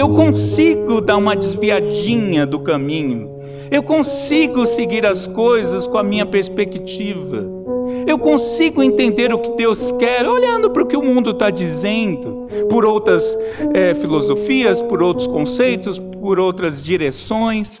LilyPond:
\new Staff \with { instrumentName = "tuba" } { \time 4/4 \tempo 4 = 115 gis,4 gis4 g4 gis4 | cis2.~ cis8. cis'16~ | cis'16 b8 ais4 fis4 b4 fis16~ | fis2~ fis8. b4 ais16~ |
ais8. gis4 ais4 b4~ b16~ | b1 | gis4 a4 d'4 gis4 | ais4 b4 fis2 | }